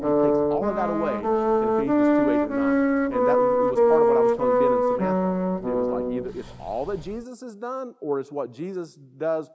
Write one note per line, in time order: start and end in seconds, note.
0.00 0.60 D3
0.60 1.21 G#3
1.21 1.84 A3
1.85 2.48 D4
2.48 3.10 C#4
3.11 3.73 B3
3.74 4.37 A#3
4.37 4.98 B3
4.98 5.61 F#3
5.61 6.23 B2